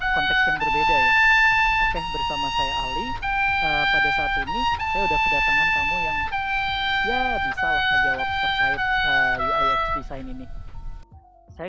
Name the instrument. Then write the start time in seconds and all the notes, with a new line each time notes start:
oboe
0.00 F#5
0.59 A5
1.95 A#5
3.22 G5
4.46 A#5
4.79 A5
6.31 G5
7.57 F#5
8.17 G5
8.77 F#5
9.38 E5